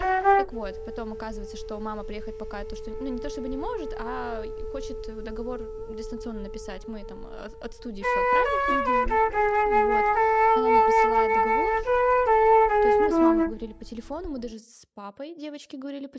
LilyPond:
\new Staff \with { instrumentName = "flute" } { \time 4/4 \tempo 4 = 142 fis'8 g'8 a'2.~ | a'1~ | a'1~ | a'1~ |
a'2. b'4 | cis''4 b'8 a'8 gis'2 | a'1 | b'4 a'4 gis'4 e'4 | }